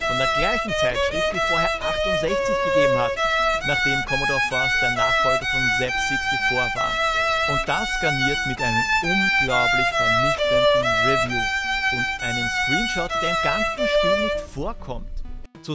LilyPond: \new Staff \with { instrumentName = "violin" } { \time 4/4 \tempo 4 = 133 e''4. dis''8 cis''8 dis''8 e''4 | dis''4 cis''2 e''4 | fis''4 gis''4 fis''4 e''4 | fis''4 g''2 e''4~ |
e''4 fis''2 a''4 | g''4 f''4 e''4 d''4 | e''4 g''2 fis''4~ | fis''4 e''4. d''4. | }